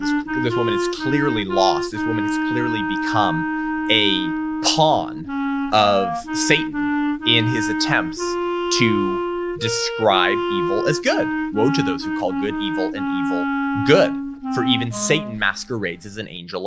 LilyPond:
\new Staff \with { instrumentName = "clarinet" } { \time 4/4 \tempo 4 = 125 d'8 dis'8 f'4 dis'4 f'4 | dis'1~ | dis'2. cis'4 | ais4 dis'4 d'4 dis'4~ |
dis'4 f'2. | ais'4 f'2 dis'4 | cis'4 dis'8 cis'8 dis'4 cis'4~ | cis'2 c'4 gis4 | }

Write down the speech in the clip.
This this woman is clearly lost. This woman has clearly become a pawn of Satan in his attempts to describe evil as good. Woe to those who call good evil and evil good. For even Satan masquerades as an angel